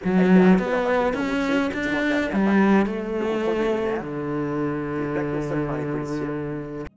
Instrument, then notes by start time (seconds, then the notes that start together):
cello
0.04 F#3
0.58 B3
1.13 C#4
1.73 D4
2.32 G3
2.86 A3
3.99 D3